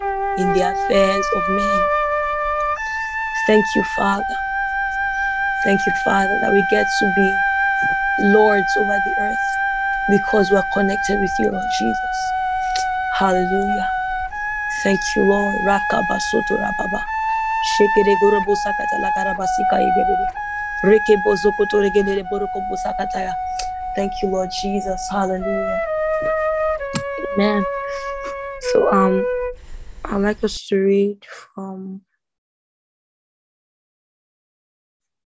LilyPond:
\new Staff \with { instrumentName = "flute" } { \time 4/4 \tempo 4 = 65 g'4 d''2 a''4~ | a''8 g''2.~ g''8~ | g''1~ | g''8 fis''2. gis''8~ |
gis''2~ gis''8 a''4. | gis''4 fis''4 gis''2 | fis''2.~ fis''8 e''8 | dis''4 cis''2 b'4 | }